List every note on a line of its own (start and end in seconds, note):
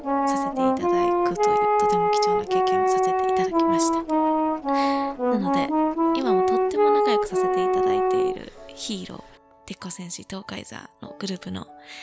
0.00 0.53 C#4
0.53 0.78 C4
0.78 1.32 F4
1.34 2.43 G#4
2.45 3.48 F#4
3.48 4.02 E4
4.05 4.59 D#4
4.59 5.14 C#4
5.16 5.40 B3
5.40 5.67 C#4
5.67 5.94 D#4
5.94 6.21 E4
6.21 6.72 F#4
6.72 7.26 G#4
7.29 8.37 F#4